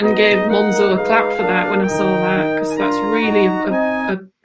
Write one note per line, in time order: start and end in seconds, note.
0.00 0.47 B3
0.00 1.37 D#4
0.00 0.25 F#4
0.00 0.49 D#5
0.26 0.49 G#4
0.47 0.93 A#3
0.47 0.93 A#4
0.47 0.95 F#5
0.93 1.40 G#3
0.93 1.39 B4
0.93 1.83 F5
1.40 1.86 A#3
1.40 1.86 D4
1.40 3.21 A#4
1.83 2.78 D#4
1.83 2.63 G5
1.90 2.34 D#3
2.34 2.77 D#4
2.69 2.76 G#5
2.76 3.23 D4
2.76 3.22 F4
2.76 3.68 A#5
3.21 3.67 F#4
3.21 4.12 D#5
3.27 3.68 D#4
3.68 4.12 C4
3.68 4.12 D#4
3.68 4.12 G#5